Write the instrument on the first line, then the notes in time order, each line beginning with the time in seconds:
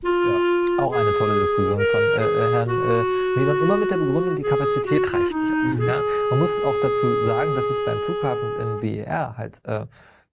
clarinet
0.02 F4
0.89 G#4
1.76 A#4
2.19 G#4
2.65 F#4
4.40 G#4
4.84 F#4
5.10 F4
5.29 D#4
5.77 G#4